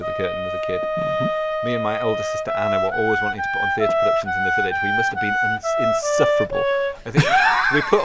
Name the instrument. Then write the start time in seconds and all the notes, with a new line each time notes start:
clarinet
0.00 D#5
2.46 E5
2.90 F#5
3.36 G5
3.79 E5
4.24 F#5
4.69 G5
5.14 F#5
5.62 E5
6.02 D5
6.50 C#5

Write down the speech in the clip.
of the Curtain as a kid. Me and my older sister Anna were always wanting to put on theatre productions in the village. We must have been uns- insufferable. I think we put